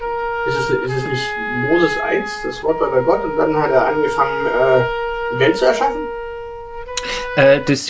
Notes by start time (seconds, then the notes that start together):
0.00 A#4
0.87 G#4
2.67 A#4
6.86 B4